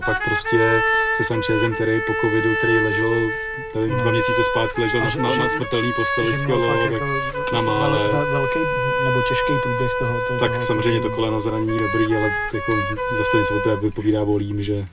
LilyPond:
\new Staff \with { instrumentName = "oboe" } { \time 4/4 \tempo 4 = 139 fis'8 gis'8 a'2 b'4 | a'1~ | a'4 b'2 gis'4 | a'4 cis''2 c''4 |
cis''4 b'2.~ | b'1~ | b'2. cis''4 | gis'4 cis''4 b'2 | }